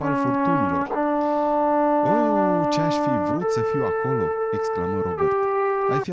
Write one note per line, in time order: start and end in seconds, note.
0.00 0.90 C#4
0.94 3.40 D4
3.40 5.17 A4
5.17 6.04 G4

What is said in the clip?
al Furtunilor. Oh, ce aș fi vrut să fiu acolo!" exclamă Robert. Ai fi